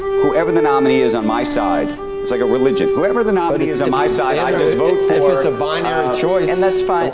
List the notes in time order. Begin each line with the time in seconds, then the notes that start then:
0.00 G4
0.38 A4
1.21 D4
1.96 G4
3.56 F#4
4.35 G4
5.91 F#4